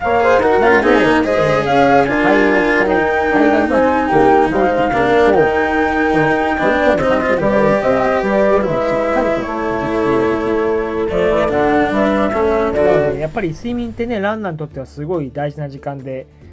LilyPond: <<
  \new Staff \with { instrumentName = "flute" } { \time 4/4 \tempo 4 = 146 f''4 fis''4 gis''4 dis''4 | f''4 gis''2 g''4~ | g''4 gis''4 g''4 f''4~ | f''4 g''2.~ |
g''4 dis''4 d''4 dis''4 | d''4 e''2 cis''4~ | cis''2. d''4 | fis''4 e''2 d''4 | }
  \new Staff \with { instrumentName = "horn" } { \time 4/4 cis''8 c''8 ais'4 gis'8 ais'8 c''4 | cis''4 ais'2.~ | ais'4 c''4 g'4 c''4 | ais'1 |
dis''8 d''8 c''4 b'4 c''4 | b'2. a'4~ | a'1~ | a'4 b'4 a'2 | }
  \new Staff \with { instrumentName = "cello" } { \time 4/4 ais'8 gis'8 fis'8 f'8 dis'4 gis'4~ | gis'4 f'2 dis'4~ | dis'1 | d'4 dis'2. |
d'4 dis'8 f'8 g'2~ | g'4 e'2.~ | e'2. a4 | d'2 cis'4 fis'4 | }
  \new Staff \with { instrumentName = "bassoon" } { \time 4/4 ais4 dis'8 cis'8 c'8 ais8 gis4 | cis'4 d'2 dis'4 | d'4 c'4 ais4 gis4 | ais4 dis2 dis'4 |
b4 c'4 g4 c'4 | g4 gis2 a4~ | a2. f8 e8 | d4 g4 a4 d4 | }
>>